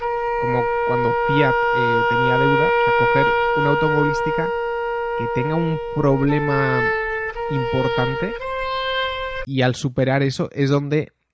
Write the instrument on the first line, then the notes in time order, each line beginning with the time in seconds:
oboe
0.00 A#4
6.27 A4
7.34 A#4
8.39 C5